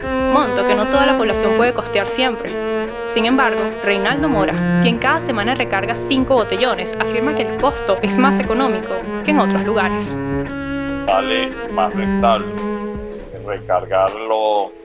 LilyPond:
\new Staff \with { instrumentName = "cello" } { \time 4/4 \tempo 4 = 146 c'4 b4 c'4 a4 | ais2 a4 ais4 | a4 ais4 dis4 f4 | ais,2.~ ais,8 ais8~ |
ais8 a2 ais4 g8~ | g8 a4 ais8 gis8 g4 gis8~ | gis8 cis4 cis'4. c'4 | ais8 gis8 g4 gis2 | }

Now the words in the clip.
monto que no toda la población puede costear siempre. Sin embargo, Reinaldo Mora, quien cada semana recarga 5 botellones, afirma que el costo es más económico que en otros lugares. Sale más rentable recargar los